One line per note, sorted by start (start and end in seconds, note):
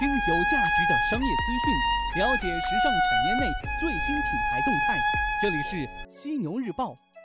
0.00 1.20 G#5
1.21 2.11 A#5
2.12 2.41 G#5
2.41 3.61 F#5
3.64 6.04 G#5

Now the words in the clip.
听有价值的商业资讯，了解时尚产业内最新品牌动态。这里是犀牛日报，